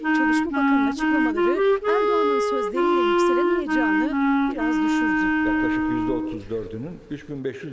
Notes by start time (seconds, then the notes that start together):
0.00 D#4
0.49 C#4
0.95 D#4
1.33 F4
1.55 G4
1.81 G#4
2.73 F4
3.64 D#4
4.08 C#4
4.55 D#4